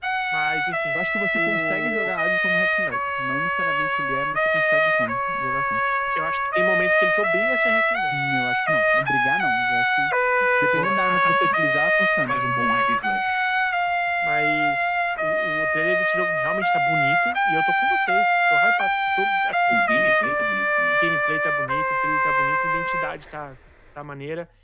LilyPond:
\new Staff \with { instrumentName = "trumpet" } { \time 4/4 \tempo 4 = 83 fis''4 e''2 dis''4 | cis''2 dis''4 cis''4~ | cis''4 dis''4 e''4 fis''4 | dis''8 gis''8 fis''4 b'4 cis''4 |
dis''4 cis''4 fis''4 f''4~ | f''4 dis''2 f''4 | g''4 f''4 g''4 f''8 dis''8 | d''2 c''2 | }